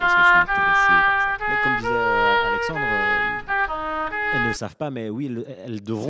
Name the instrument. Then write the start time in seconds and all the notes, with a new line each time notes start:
oboe
0.00 F4
0.47 G4
1.39 G#4
1.82 A#4
2.73 G#4
3.47 G4
3.67 D#4
4.11 G#4